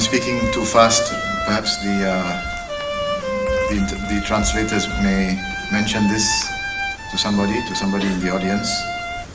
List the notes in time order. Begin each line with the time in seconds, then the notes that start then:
0.00 C5
0.80 D5
1.06 E5
1.63 F5
2.68 D5
3.21 C5
3.76 F5
5.35 G5
5.91 A5
6.43 G5
6.97 A5
8.20 F5